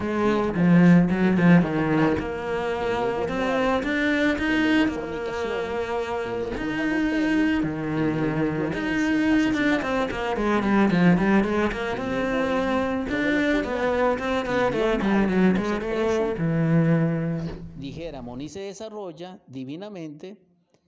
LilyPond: \new Staff \with { instrumentName = "cello" } { \time 4/4 \tempo 4 = 110 gis4 f4 fis8 f8 dis4 | ais2 c'4 d'4 | dis'4 ais2. | dis'2 dis2 |
dis'4. d'8 c'8 ais8 gis8 g8 | f8 g8 gis8 ais8 c'2 | d'4 b4 c'8 b8 a8 g8 | fis8 gis8 a4 e2 | }